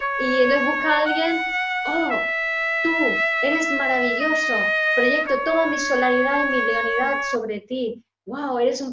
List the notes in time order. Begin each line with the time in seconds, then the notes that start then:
0.00 C#5
1.05 F#5
2.10 E5
4.20 D#5
5.26 C#5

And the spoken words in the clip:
y entonces busca a alguien, oh, tú eres maravilloso, proyecto toda mi solaridad y mi leonidad sobre ti, wow, eres un